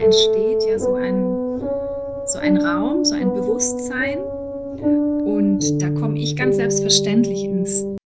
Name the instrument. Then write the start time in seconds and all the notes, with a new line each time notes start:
tuba
0.00 A3
0.80 B3
1.61 C#4
2.41 D4
3.19 B3
3.98 C#4
4.82 D4
5.59 D3
6.40 G3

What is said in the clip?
entsteht ja so ein, so ein Raum, so ein Bewusstsein. Und da komme ich ganz selbstverständlich ins